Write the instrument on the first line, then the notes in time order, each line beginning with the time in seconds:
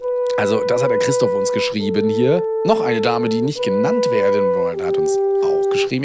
horn
0.00 B4
1.79 A4
3.55 B4
4.72 G4